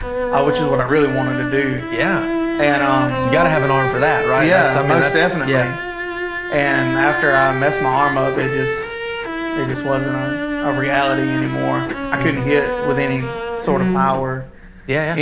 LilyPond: \new Staff \with { instrumentName = "cello" } { \time 4/4 \tempo 4 = 136 b2 d'2 | e'2 d'4 c'4 | g'4 a'4 g'2 | f'2. e'4 |
f'4 g'4 f'8 g'8 a'4 | ais'4 e'4 d'2~ | d'4 dis'4 e'4 cis'4 | b2 ais4 fis4 | }